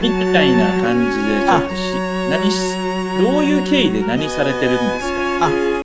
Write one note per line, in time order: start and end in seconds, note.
0.00 0.84 F#3
0.00 1.25 F#4
0.00 3.97 C#5
0.00 0.84 A5
0.85 1.69 C#4
0.85 1.68 G#5
1.25 1.66 F4
1.68 4.19 F#3
1.68 5.01 F#4
1.68 4.17 A#5
3.99 4.15 A#4
4.15 5.01 B3
4.15 4.98 D#5
4.15 5.82 G#5
5.00 5.82 C#4
5.00 5.82 F4
5.00 5.42 C#5
5.43 5.82 G#4